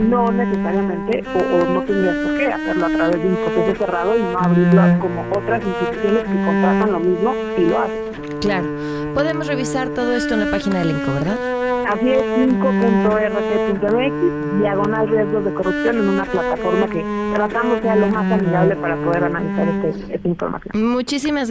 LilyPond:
\new Staff \with { instrumentName = "cello" } { \time 4/4 \tempo 4 = 96 g2 c'4 d'4 | dis'4 a4 ais4 f4 | ais,4 ais8 a8 g4 a4~ | a4 d2. |
d'4 cis'4 b4 a4 | g4 a4 d2~ | d4 d'8 cis'8 b8 a8 gis4 | a8 g8 fis8 e8 d4 g4 | }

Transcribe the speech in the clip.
no necesariamente o, no tendrías por qué hacerlo a través de un proceso cerrado y no abrirlo como otras instituciones que contratan lo mismo si lo hacen. Claro. Podemos revisar todo esto en la página del INCO, ¿verdad? Así es, 5.rg.mx, diagonal riesgos de corrupción en una plataforma que tratamos sea lo más amigable para poder analizar este, esta información. Muchísimas